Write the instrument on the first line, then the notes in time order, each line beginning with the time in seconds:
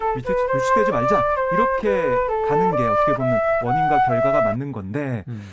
flute
0.00 A4
0.25 B4
0.47 C5
0.91 D5
1.36 C5
1.84 B4
2.28 A4
2.72 D5
3.18 E5
3.65 F#5
4.09 E5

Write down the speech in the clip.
위축, 위축 되지 말자 이렇게 가는 게 어떻게 보면 원인과 결과가 맞는 건데 음.